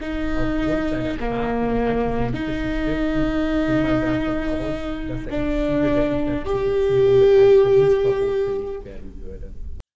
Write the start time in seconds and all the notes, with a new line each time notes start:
0.00 D#4
1.19 A#3
2.33 D#4
5.30 D4
6.45 G4